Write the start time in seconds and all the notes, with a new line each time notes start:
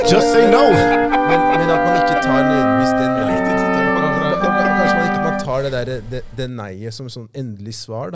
0.00 A#3 D4 A#4 F5
0.56 G#4
1.08 B3 G4 G5
1.68 F5
2.20 C4 D#5
3.27 F#3 A4
3.83 D5
4.37 G3 B3 G4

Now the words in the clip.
Just say no! Men, men, men at man ikke tar nødvendigvis det nei. Kanskje man ikke man tar det, der, det, det nei-et som sånn endelig svar.